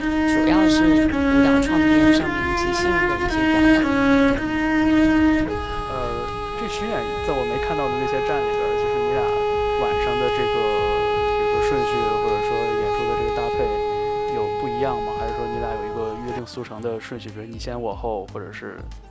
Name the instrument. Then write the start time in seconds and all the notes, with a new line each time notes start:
cello
0.00 D#4
1.12 C#4
1.66 D#4
2.22 F4
3.29 D#4
3.82 C#4
4.37 D#4
5.47 G#4